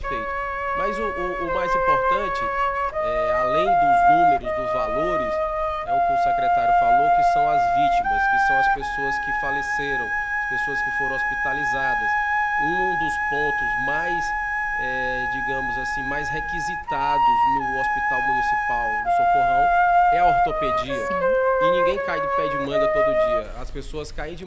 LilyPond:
\new Staff \with { instrumentName = "flute" } { \time 4/4 \tempo 4 = 82 cis''2 c''4 cis''4 | dis''4 f''4 dis''2 | f''2. g''4 | gis''1~ |
gis''1~ | gis''2. ais''4 | gis''2 f''2 | dis''8 cis''8 c''4 cis''4 dis''4 | }